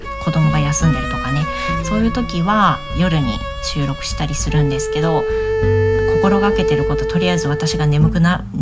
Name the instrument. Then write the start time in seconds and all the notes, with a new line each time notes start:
viola
0.04 C#5
0.83 D#5
1.41 C#5
1.82 C5
2.04 C#5
4.49 A4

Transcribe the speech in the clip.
子供が休んでるとかね。そういう時は夜に収録したりするんですけど心がけてることとりあえず私が眠くな